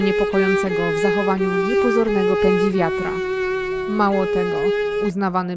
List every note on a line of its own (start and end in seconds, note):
0.00 0.32 G#4
0.32 0.66 G4
0.68 1.36 G#4
1.37 2.05 G4
2.06 2.72 G#4
2.72 4.09 F#4
4.11 5.10 G#4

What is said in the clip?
niepokojącego w zachowaniu niepozornego pędzi wiatra. Mało tego, uznawany